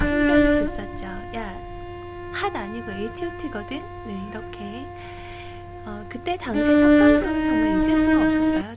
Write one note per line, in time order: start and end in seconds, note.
0.00 0.66 D4
0.66 6.53 F4
6.53 7.22 D4
7.24 8.61 D#4